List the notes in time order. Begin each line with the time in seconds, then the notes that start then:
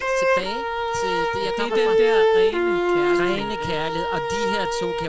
0.00 C5
0.44 A#4
1.69 A4
2.52 F4
3.38 A#4